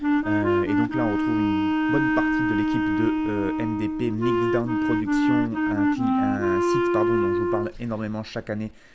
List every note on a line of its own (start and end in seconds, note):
0.00 0.21 D4
0.21 0.43 D#4
0.43 0.65 F4
0.65 0.87 D4
0.88 4.18 D#4
4.18 4.62 F4
4.63 5.03 D#4
5.03 5.47 D4
5.52 5.74 D#4
5.74 5.94 D4
5.94 6.38 C4
6.39 7.71 F4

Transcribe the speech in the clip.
Euh, et donc là on retrouve une bonne partie de l'équipe de euh, MDP Mixdown Production, un, site pardon, dont je vous parle énormément chaque année